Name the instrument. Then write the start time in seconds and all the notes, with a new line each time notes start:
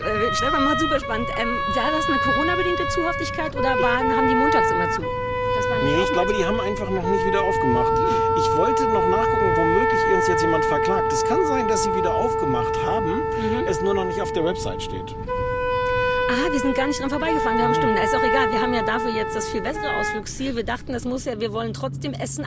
oboe
0.00 D#5
1.00 C#5
3.55 B4
3.99 A4
5.01 B4
7.02 A4
15.26 B4
17.25 A4
19.73 G#4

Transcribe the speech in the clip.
Äh, Stefan macht super spannend. Ähm, war das eine Corona-bedingte Zuhaftigkeit oder waren, haben die montags immer zu? Das war Nee, ich glaube, die haben einfach noch nicht wieder aufgemacht. Hm. Ich wollte noch nachgucken, womöglich uns jetzt jemand verklagt. Es kann sein, dass sie wieder aufgemacht haben, Mhm. es nur noch nicht auf der Website steht. Ah, wir sind gar nicht dran vorbeigefahren. Mhm. Wir haben Stunden. Na, ist auch egal. Wir haben ja dafür jetzt das viel bessere Ausflugsziel. Wir dachten, das muss ja, wir wollen trotzdem essen.